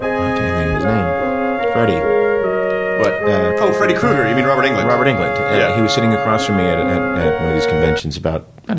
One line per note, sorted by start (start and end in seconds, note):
0.00 0.79 C4
0.00 1.59 G#4
0.00 0.80 D#5
0.00 0.81 G#5
0.79 1.19 C#4
0.79 3.22 C#5
0.79 2.42 F5
1.20 1.59 C4
1.59 1.99 A#3
1.59 3.19 A#4
2.02 2.41 G#3
2.41 3.19 F#3
2.41 4.01 D#5
3.19 3.99 G#3
3.19 7.20 G#4
3.19 3.99 C5
3.99 6.38 C#3
3.99 7.99 C#5
3.99 7.20 F5
6.38 6.78 C#4
6.81 7.21 C4
7.20 8.00 A#3
7.20 8.00 A#4
7.20 8.00 F#5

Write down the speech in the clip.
I can't even think of his name, Freddy. What? Uh, oh, Freddy Krueger. You mean Robert Englund? Robert Englund. Uh, Yeah. He was sitting across from me at, at, at one of these conventions about, about